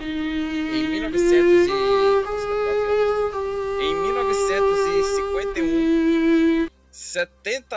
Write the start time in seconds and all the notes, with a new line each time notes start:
0.00 D#4
1.13 F4
1.68 G4
2.24 G#4
3.32 G4
5.56 E4